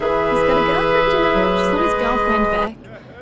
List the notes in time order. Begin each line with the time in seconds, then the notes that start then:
0.00 E3 G#4 B4 E5
1.33 F#3
1.75 G#3 D#5